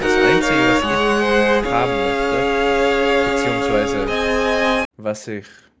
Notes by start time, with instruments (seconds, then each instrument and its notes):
0.00 cello D#4, viola F#4, violin A#4 F#5
0.41 viola A#4, violin C#5 F5
0.81 cello G#3, viola G#4, violin F#5
1.21 violin C5
1.62 cello C#4, violin C#5 F5
4.07 cello C4, violin D#5 G#5